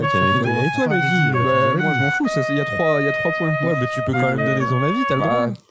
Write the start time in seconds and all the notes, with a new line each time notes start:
0.01 C#5
0.44 G#5
0.90 F#5
1.33 C#5
1.78 F#5
2.24 D#5
4.12 F5
4.37 D#5
4.59 C#5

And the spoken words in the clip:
Ouais, Kaneko. Et toi, Mehdi, euh, euh, Bah, moi, je m'en fous. Il y a trois, il y a trois points. Ouais, mais tu peux Oui, quand même donner euh, ton avis, t'as le Bah, droit.